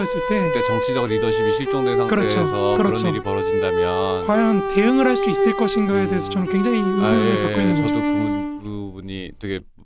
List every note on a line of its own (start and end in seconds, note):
0.00 1.07 B4
1.08 1.62 A4
1.65 2.17 G4
2.17 3.23 F#4
3.23 4.31 A4
4.31 6.44 G4
6.44 7.51 F#4
7.53 8.60 D4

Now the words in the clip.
했을 때 그때 정치적 리더십이 실종된 그렇죠. 상태에서 그런 그렇죠. 일이 벌어진다면 과연 대응을 할 수 있을 것인가에 음. 대해서 저는 굉장히 의문을 아, 예, 갖고 있는 거죠. 저도 그 문- 부분이 되게